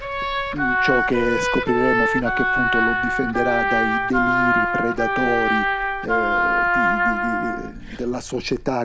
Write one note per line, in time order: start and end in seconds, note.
0.00 0.55 C#5
0.57 1.12 F#4
1.12 1.66 B4
1.66 2.21 A4
2.24 3.33 F#4
3.33 4.12 G4
4.12 4.94 F4
4.97 6.07 G4
6.07 7.72 F4